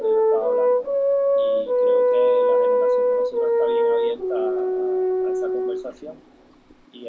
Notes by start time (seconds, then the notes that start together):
0.00 A4
0.41 B4
0.84 C#5
1.66 B4
3.33 A#4
4.19 F#4